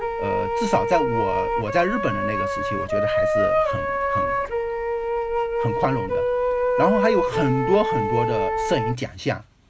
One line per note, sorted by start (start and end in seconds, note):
0.00 1.62 A#4
1.66 2.88 C#5
2.88 3.66 D#5
3.66 4.47 C#5
4.49 6.08 A#4
6.08 7.30 B4
7.32 8.94 A4